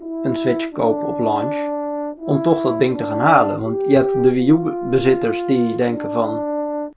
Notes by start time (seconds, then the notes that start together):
0.00 E4
0.72 D4
2.17 E4
2.88 D4
3.63 G4
4.38 F4
5.86 D4